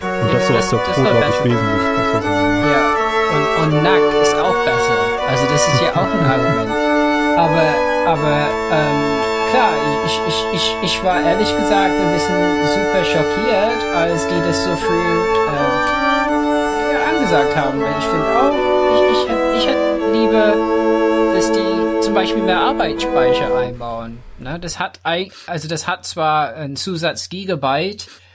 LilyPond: <<
  \new Staff \with { instrumentName = "violin" } { \time 4/4 \tempo 4 = 81 cis''4 d''4 e''4 fis''4 | e''4 d''4 fis''4 d''4 | e''4 fis''4 gis''4 a''4~ | a''2. fis''4~ |
fis''2~ fis''8 g''8 a''4~ | a''4 g''4 fis''2 | e''4 d''4 e''8 d''8 cis''4~ | cis''2. b'4 | }
  \new Staff \with { instrumentName = "viola" } { \time 4/4 ais'4 b'4 a'4. d''8 | cis''4 a'4 cis''4 b'4 | a'2 b'4 cis''4~ | cis''2. a'4~ |
a'1 | cis''4 d''4 a'2~ | a'8 g'8 fis'4 e'2~ | e'1 | }
  \new Staff \with { instrumentName = "trombone" } { \time 4/4 fis'2 e'4 d'8 a'8~ | a'8 g'8 fis'2. | e'4 d'2 e'4~ | e'2. d'4~ |
d'2. e'4 | a'4 d'2. | cis'4 d'4 b4 a4~ | a2. b4 | }
  \new Staff \with { instrumentName = "bassoon" } { \time 4/4 fis4 b4 cis'4 d'4 | a4 d4 ais4 b4 | cis'4 d'4 b4 a4~ | a2. d'4~ |
d'2. cis'4 | a4 b8 cis'8 d'4 d4 | a4 b4 gis4 a4~ | a2. gis4 | }
>>